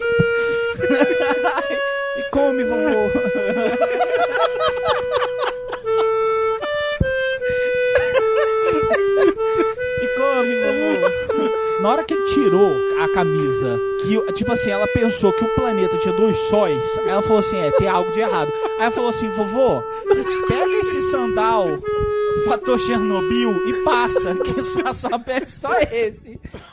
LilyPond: \new Staff \with { instrumentName = "clarinet" } { \time 4/4 \tempo 4 = 77 ais'4 b'4 cis''4 b'4~ | b'2.~ b'8 a'8~ | a'8 d''8 c''8 b'4 a'4 g'8 | a'8 b'2 a'4 g'8~ |
g'2~ g'8 b'4 a'8~ | a'1~ | a'4.~ a'16 g'16 fis'2 | gis'4 fis'2. | }